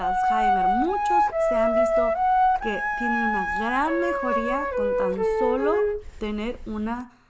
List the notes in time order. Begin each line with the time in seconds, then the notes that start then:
0.00 F#5
0.87 G#5
1.31 E5
2.14 F#5
2.60 G#5
3.86 C#5
4.72 B4
5.16 A4
5.57 G#4